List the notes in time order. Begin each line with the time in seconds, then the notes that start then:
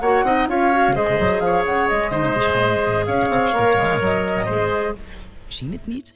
0.00 A#3 F#4 C#5 F#5
0.23 C4 D#4 D#5
0.47 C#4 F4 C#5 F5
0.71 F#4
0.94 G#3 G#4 C5 D#5
1.19 F#3
1.40 F3 C#5 F5
1.65 C#3 F#5
1.88 G#3 D#5
2.11 D#4 C5
2.35 G#4
3.05 C#4 C#5 F5
3.29 C4
3.52 A#3 A#4
3.77 G#3
4.00 F#3 D#5
4.45 G#3 G#4 C5